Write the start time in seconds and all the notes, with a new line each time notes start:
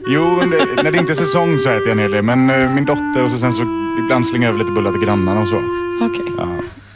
0.00 F#4
1.12 G4
2.26 C4
2.81 D4
3.38 E4
4.46 F4